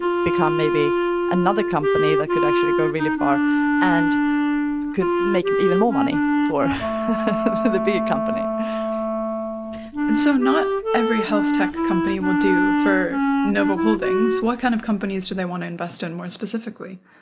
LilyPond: \new Staff \with { instrumentName = "clarinet" } { \time 4/4 \tempo 4 = 133 f'1 | g'4 f'4. dis'8 d'4~ | d'2. f'4 | g'4 cis'8 d'4 cis'8 a4~ |
a1~ | a2 d'4 g'4 | a'4 d'4 e'4 d'4~ | d'4 cis'4 d'8 e'8 fis'4 | }